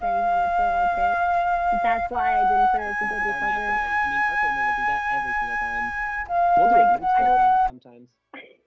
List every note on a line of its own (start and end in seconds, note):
0.00 2.09 F5
2.11 2.77 F#5
2.77 6.26 G#5
6.27 6.97 F5
6.99 7.69 F#5